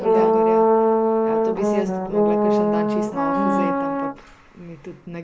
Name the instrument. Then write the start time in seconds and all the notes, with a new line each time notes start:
trombone
0.00 A3
1.58 G#3
1.84 F#3
2.09 G#3
3.12 C#4